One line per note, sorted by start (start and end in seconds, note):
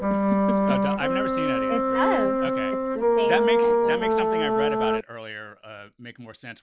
0.00 0.99 G3
0.99 2.99 C4
3.00 3.99 A#3
3.99 4.99 A3